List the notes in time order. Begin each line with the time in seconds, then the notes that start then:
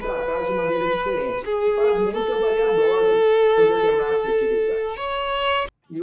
0.00 B4
1.45 G#4
2.13 A4
4.96 C#5